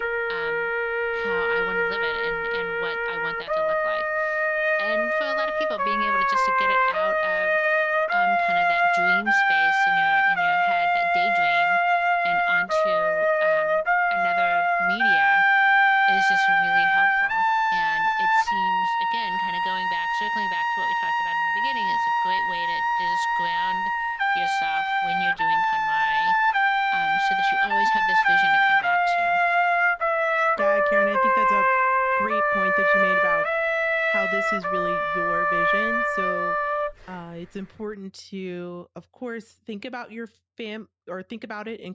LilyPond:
\new Staff \with { instrumentName = "trumpet" } { \time 4/4 \tempo 4 = 52 ais'2. dis''4~ | dis''4 cis''8 c''8 dis''4 f''4 | g''4 f''2 dis''4 | f''4 g''2 a''4 |
ais''1~ | ais''4 g''4 a''4 g''4 | a''8 g''8 f''4 e''8 d''8 c''4 | d''4 e''4 d''2 | }